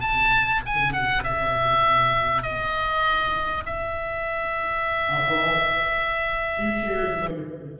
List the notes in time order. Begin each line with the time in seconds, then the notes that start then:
0.00 A5
0.66 G#5
0.92 F#5
1.23 E5
2.42 D#5
3.65 E5